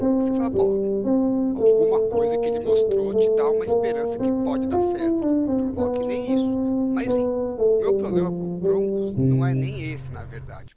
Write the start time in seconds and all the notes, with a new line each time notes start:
0.00 C4
0.53 G3
1.04 C4
1.58 A3
2.11 A#3
2.65 A3
2.88 G3
3.13 A3
3.66 A#3
4.19 C4
4.72 F4
4.98 E4
5.21 D4
5.47 C4
5.77 B3
6.27 C4
7.06 B3
7.57 A3
7.84 G3
8.10 F3
8.61 G3
9.16 C3